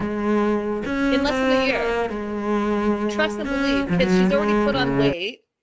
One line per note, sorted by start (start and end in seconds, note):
0.00 0.83 G#3
0.85 1.27 C#4
1.27 1.69 C4
1.69 2.09 A#3
2.09 3.44 G#3
3.44 3.86 C#4
3.89 3.99 F3
4.01 4.30 F#3
4.30 4.72 G#3
4.73 5.13 C#3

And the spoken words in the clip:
in less than a year. Trust and believe because she's already put on weight